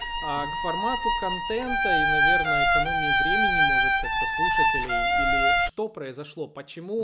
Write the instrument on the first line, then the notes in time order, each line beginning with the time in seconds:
violin
0.00 A#5
1.66 G5
2.44 F5
2.85 G5
4.03 A5
4.88 F5